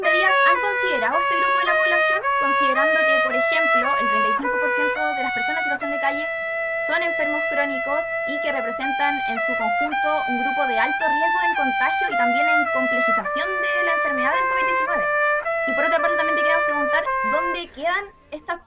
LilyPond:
\new Staff \with { instrumentName = "trumpet" } { \time 4/4 \tempo 4 = 109 dis''8 cis''8 b'4 cis''4 dis''4 | cis''4 dis''4 e''4 cis''4 | b'4 fis''4. e''4.~ | e''1 |
g''4 e''8 f''8 g''2 | a''4 g''4 f''4 e''4 | d''2 c''4 d''4 | e''4 d''2 c''4 | }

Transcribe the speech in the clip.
medidas han considerado este grupo de la población, considerando que, por ejemplo, el 35% de las personas en situación de calle son enfermos crónicos y que representan en su conjunto un grupo de alto riesgo en contagio y también en complejización de la enfermedad del COVID-19. Y por otra parte también te queríamos preguntar dónde quedan esta,